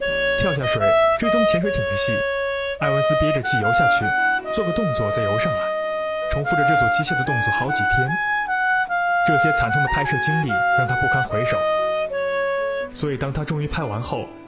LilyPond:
\new Staff \with { instrumentName = "clarinet" } { \time 4/4 \tempo 4 = 149 cis''4. dis''8 e''4 dis''4 | cis''2. dis''4~ | dis''8 fis''8 f''4 fis''4 dis''4~ | dis''1 |
f''4. fis''8 gis''4 fis''4 | gis''4 fis''4 f''2 | fis''8 ais''8 gis''4 f''4 fis''4 | dis''2 cis''2 | }